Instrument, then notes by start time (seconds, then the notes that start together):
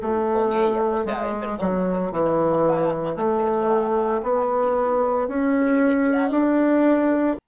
bassoon
0.01 A3
1.05 G#3
1.61 F#3
2.11 E3
3.16 A3
4.22 B3
5.28 C#4
6.30 D4